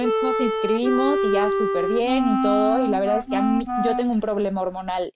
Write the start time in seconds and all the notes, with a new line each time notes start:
0.00 A4
0.82 G4
2.03 C4
3.01 B3
3.27 C4
3.63 B3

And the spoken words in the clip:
Entonces nos inscribimos y ya súper bien y todo. Y la verdad es que a mí, yo tengo un problema hormonal.